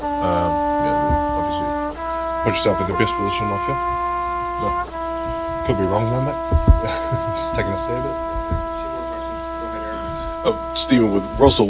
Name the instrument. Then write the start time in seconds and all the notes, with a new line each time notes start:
trombone
0.00 D4
1.94 E4
2.93 F4
4.86 E4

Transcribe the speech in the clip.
Um, obviously put yourself in the best position. I feel. No. Could be wrong, though, mate. Just taking a stab at it. Two more questions. Go ahead, Uh, Stephen, with Russell